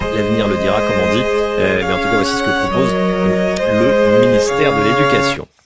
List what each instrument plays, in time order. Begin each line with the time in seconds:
0.00 cello G#3, viola G#4, violin C5 D#5
1.80 cello C#4, violin C#5 F5
2.24 violin F#5
2.69 cello F#3, viola A#4, violin D#5
3.58 cello G#3, viola G#4, violin C5
4.46 cello C#3, violin C#5 F5